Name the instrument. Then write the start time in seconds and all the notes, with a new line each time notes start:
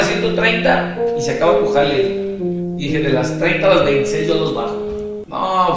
tuba
0.00 F3
0.95 A#3
1.43 G#3
1.93 G3
2.38 F3
2.84 D#3
3.81 G#3